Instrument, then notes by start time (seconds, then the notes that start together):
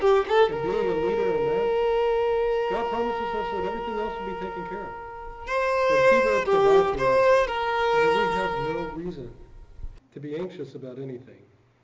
violin
0.00 G4
0.28 A4
0.51 A#4
5.47 C5
6.45 G4
6.98 C5
7.47 A#4